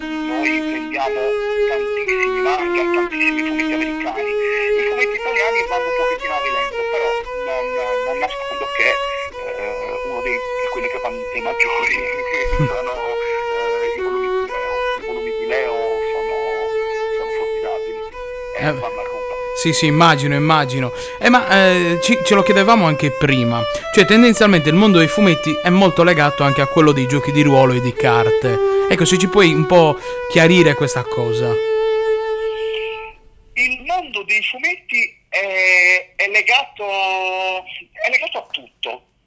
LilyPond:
\new Staff \with { instrumentName = "violin" } { \time 4/4 \tempo 4 = 58 dis'4 gis'4 fis'8 f'8 dis'4 | gis'4 ais'8 b'8 cis''8 ais'8 b'4 | cis''4 b'2 ais'8 b'8~ | b'8 ais'4 fis'8 b'8 a'4.~ |
a'4. b'2~ b'8~ | b'8 c''2 d''8 e''8 d''8~ | d''4 cis''4 b'4 a'8 g'8 | fis'4 b'4 a'2 | }